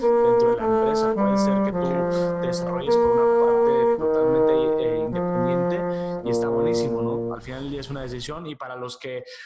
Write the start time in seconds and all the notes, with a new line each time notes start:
0.00 A#3
0.59 A3
1.14 G3
1.71 F3
2.85 A#3
3.97 D#3
5.10 F3
6.22 A#2